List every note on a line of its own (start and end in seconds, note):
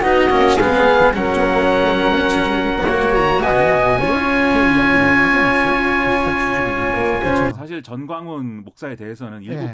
0.00 0.30 B3
0.00 0.30 D#4
0.00 0.56 F#4
0.00 0.57 D#5
0.30 0.58 A#3
0.30 0.58 C#4
0.56 1.15 G#3
0.56 1.13 B3
0.56 1.12 G#4
0.56 1.13 F5
1.13 2.84 F#3
1.13 2.83 C#4
1.13 2.84 A#4
1.13 3.13 F#5
2.84 3.42 A#3
2.84 4.01 F#4
2.84 3.41 C#5
3.14 3.41 A#5
3.41 3.98 B3
3.41 3.99 D#5
3.41 7.51 G#5
3.99 6.94 C#4
3.99 7.51 F4
3.99 7.22 C#5
6.94 7.22 A#3
7.22 7.51 C#4
7.22 7.51 C5